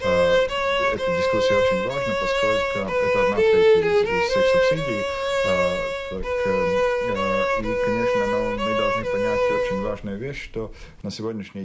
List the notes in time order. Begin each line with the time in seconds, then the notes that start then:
0.00 C5
0.48 C#5
0.98 C5
1.89 C#5
2.87 B4
3.36 A4
3.82 G#4
4.05 A#4
4.29 C5
4.75 C#5
6.23 B4
7.14 C#5
7.63 B4
8.57 C#5
9.03 B4